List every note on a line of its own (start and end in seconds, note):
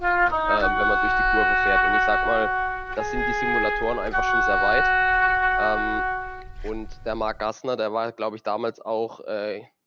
0.00 0.29 F4
0.30 0.59 D#4
0.61 2.96 F#4
2.96 4.11 G#4
4.11 6.46 F#4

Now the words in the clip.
ja. ähm, wenn man durch die Kurve fährt. Und ich sag mal, das sind die Simulatoren einfach schon sehr weit. Ähm, und der Marc Gassner, der war, glaube ich, damals auch äh,